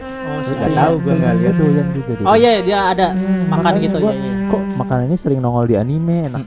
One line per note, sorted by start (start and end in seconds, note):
0.00 0.97 C4
0.97 1.95 F3
1.95 2.95 A#3
3.02 4.00 F#3
4.00 5.00 G3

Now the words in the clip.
Oh, si Nggak Alien. tahu, gua nggak lihat. doyan juga deh Oh dia. iya dia ada Iya, makan gitu gua, ya iya. kok makanan ini sering nongol di anime enak Mm-mm.